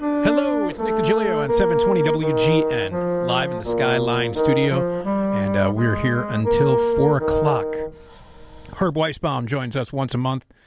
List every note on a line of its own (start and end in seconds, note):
0.00 0.71 D4
0.78 1.47 A3
1.47 2.18 A#3
2.20 2.90 D#3
2.90 3.62 F3
3.64 4.34 A#2
4.34 4.69 D#3
4.69 5.03 F3
5.03 5.75 G3
5.75 6.44 G#3
6.44 7.15 A#3
7.19 7.90 D#3